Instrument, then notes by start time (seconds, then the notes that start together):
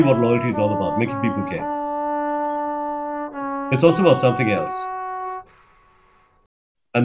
trombone
0.00 E4
0.51 D4
1.04 C#4
1.59 D4
3.31 C#4
3.86 F#4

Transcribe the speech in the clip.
what loyalty is all about, making people care. It's also about something else. And